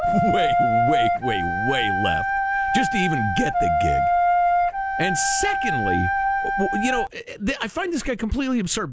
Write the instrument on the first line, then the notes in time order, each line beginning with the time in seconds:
flute
0.00 F5
1.20 G5
3.53 F5
4.72 G5